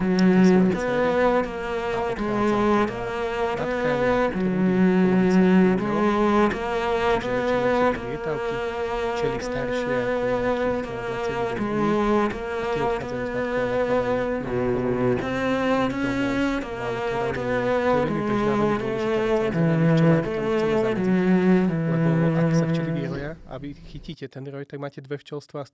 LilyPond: \new Staff \with { instrumentName = "cello" } { \time 4/4 \tempo 4 = 83 fis4 b4 ais4 gis4 | ais4 b4 fis2 | gis4 ais4 b4 ais4~ | ais4 b2 ais4 |
gis4 ais4 b2 | b,4 c'4 cis'4 ais4 | b4 gis4 a4 e4 | a4 fis4 e2 | }